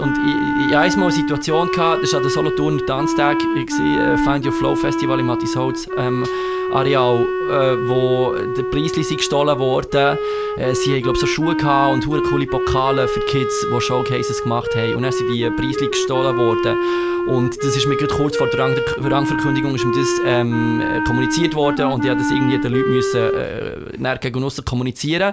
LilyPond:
\new Staff \with { instrumentName = "clarinet" } { \time 4/4 \tempo 4 = 82 d'2 fis'2 | e'4 d'4 e'2 | fis'1~ | fis'4. gis'4 fis'8 f'8 dis'8~ |
dis'8 f'8 fis'8 gis'2~ gis'8 | ais'8 fis'8 dis'8 gis'16 fis'16 f'2 | gis'4 ais'4 dis'4 f'4 | dis'4. d'16 c'16 d'4 g'4 | }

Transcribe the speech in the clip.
Und ich, ich, hatte einmal eine Situation, gehabt, das war an der Solothurner Tanztag, ich sehe, äh, Find Your Flow Festival im Mattisholz ähm, Areal, äh, wo der Preisli gestohlen worden. Äh, sie haben, glaube so Schuhe gehabt und hure coole Pokale für die Kids, die Showcases gemacht haben. Und dann sind die Preisli gestohlen worden. Und das ist mir kurz vor der Rang Rangverkündigung ist mir das ähm, äh, kommuniziert worden und ich habe das irgendwie den Leuten müssen, äh, gegen aussen kommunizieren.